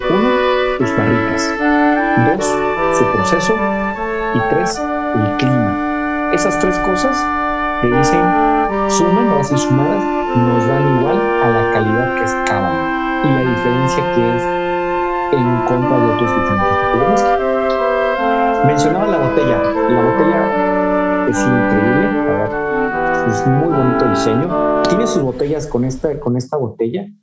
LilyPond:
<<
  \new Staff \with { instrumentName = "flute" } { \time 4/4 \tempo 4 = 76 d''4 e''4 fis''8 g''8 a''4~ | a''4. g''8 fis''2~ | fis''2 g''4 ais''4 | a''2 g''2~ |
g''4 a''2.~ | a''4 g''8 f''8 e''4 f''4 | e''8 d''8 c''4 d''4 b'4 | a'4 g'2 fis'4 | }
  \new Staff \with { instrumentName = "oboe" } { \time 4/4 b'4 a'2 d''4~ | d''4 cis''4 d''2~ | d''1~ | d''4 a'4 d''4 c''4~ |
c''1 | d''2 c''2 | b'4 a'2 g'4~ | g'8 fis'4. e'4 d'4 | }
  \new Staff \with { instrumentName = "clarinet" } { \time 4/4 fis'4 e'4 d'8 e'8 fis'8 g'8 | a'1~ | a'2 d'4 g'4 | f'1 |
e'4 f'2.~ | f'4 g'2 c'8 d'8 | e'2 d'2~ | d'8. c'16 b4 cis'4 a4 | }
  \new Staff \with { instrumentName = "bassoon" } { \time 4/4 b4 cis'4 d'4 d8 e8 | fis8 g8 a4 d'2~ | d'2 ais8 a8 g4 | d'4 c'4 ais4 c'4~ |
c'4 f2 f'8 e'8 | d'8 c'8 b4 c'8 b8 a4 | gis4 a8 g8 fis4 g4 | d4 e4 a,4 d4 | }
>>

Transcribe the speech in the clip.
Uno, sus barricas. Dos, su proceso. Y tres, el clima. Esas tres cosas te dicen, suman, ahora sí sumadas, nos dan igual a la calidad que es Cábala y la diferencia que es en contra de otros diferentes tipos de whisky. Mencionaba la botella. La botella es increíble, la verdad, es muy bonito diseño. Tiene sus botellas con esta, con esta botella,